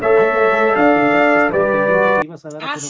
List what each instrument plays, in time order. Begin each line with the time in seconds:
0.00 tuba A3, trombone A4, horn C#5, trumpet E5
0.75 tuba D4, horn D5, trumpet F5
1.51 tuba G3, trombone G4, horn B4, trumpet D5
1.91 trombone F#4